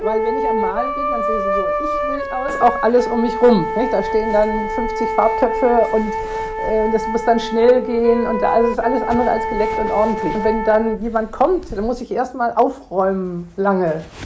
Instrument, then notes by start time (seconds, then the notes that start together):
flute
0.00 A4
0.74 D5
2.18 C#5
2.95 A4
8.02 B4
8.81 A4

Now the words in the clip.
Weil wenn ich am Malen bin, dann sehe sowohl ich wild aus, auch alles um mich rum. Nicht? Da stehen dann 50 Farbtöpfe und äh, das muss dann schnell gehen und da also ist alles andere als geleckt und ordentlich. Und wenn dann jemand kommt, dann muss ich erstmal aufräumen lange.